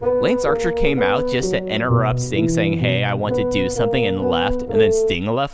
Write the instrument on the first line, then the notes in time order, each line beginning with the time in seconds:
tuba
0.01 B3
0.47 A#3
0.96 B3
1.41 F#3
1.89 B2
2.33 E3
2.80 B2
3.28 B3
3.75 A#3
4.20 B3
4.69 A3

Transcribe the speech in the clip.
Lance Archer came out just to interrupt Sting saying, "Hey, I want to do something," and left, and then Sting left.